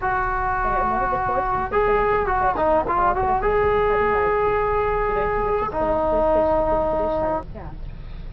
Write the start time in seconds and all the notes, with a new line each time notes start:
0.01 F#4
1.72 G#4
2.26 F#4
2.56 D#4
2.87 F4
3.15 F#4
3.42 G#4
5.72 D#4